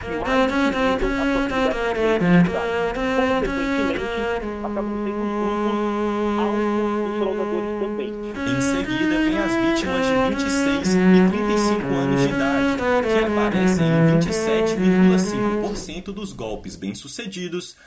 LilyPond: \new Staff \with { instrumentName = "cello" } { \time 4/4 \tempo 4 = 122 ais8 c'8 cis'8 c'8 cis'4 c'8 ais8 | a8 f8 ais4 c'4 cis'4 | ais4 gis2.~ | gis1~ |
gis4 cis'4 dis'4 e'4 | c'4 cis'4 fis4 gis4 | cis4 cis'4 b8 a8 gis8 fis8 | e4 a4 fis4 gis4 | }